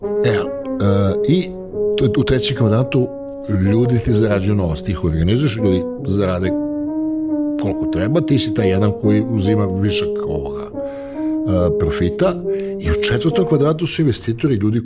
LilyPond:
\new Staff \with { instrumentName = "tuba" } { \time 4/4 \tempo 4 = 140 gis4 cis'8 c'8 ais8 gis8 fis4 | gis2 cis'2~ | cis'8 b8 ais8 gis8 fis2~ | fis4 b4 cis4 d'4 |
dis'4 d'4 dis'2 | ais4 c'4 ais4 gis4~ | gis4 cis'4 dis'4 gis4~ | gis8 f8 g4 gis4 ais4 | }